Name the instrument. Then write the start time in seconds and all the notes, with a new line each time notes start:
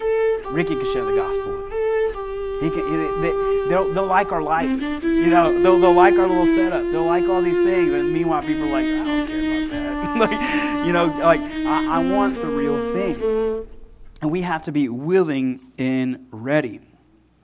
viola
0.00 A4
0.44 G4
1.71 A4
2.14 G4
4.58 C4
4.79 D4
5.02 E4
5.43 F4
6.28 E4
6.70 F4
8.42 D#4
9.05 D4
9.27 D#4
9.70 D4
11.50 D#4
11.91 C4
12.35 A#3
13.19 A3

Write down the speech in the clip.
Ricky could share the gospel with them. He can, he, they, they'll, they'll like our lights. You know, they'll, they'll like our little setup. They'll like all these things. And meanwhile, people are like, I don't care about that. like, you know, like, I, I want the real thing. And we have to be willing and ready.